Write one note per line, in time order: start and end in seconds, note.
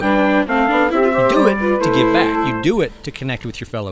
0.00 0.46 G3
0.00 0.47 D4
0.00 0.46 B4
0.00 0.45 G5
0.46 0.69 A3
0.46 0.67 C4
0.46 0.91 A4
0.46 0.91 F5
0.67 0.91 B3
0.67 0.89 D4
0.89 1.36 C4
0.89 1.01 E4
0.89 1.11 G4
0.89 1.35 E5
1.03 1.12 F4
1.11 1.57 G4
1.11 1.56 C5
1.35 1.79 G3
1.35 1.80 D5
1.59 1.80 F4
1.59 2.26 B4
1.79 2.69 A3
1.79 2.70 E4
1.79 2.70 C5
2.26 2.72 A4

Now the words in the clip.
it. You do it to give back. You do it to connect with your fellow